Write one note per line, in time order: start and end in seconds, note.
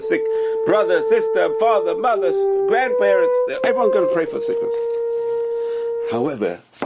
0.00 2.11 A4
2.11 2.80 G4
2.80 3.50 B4
3.52 4.23 C5
4.24 6.35 A#4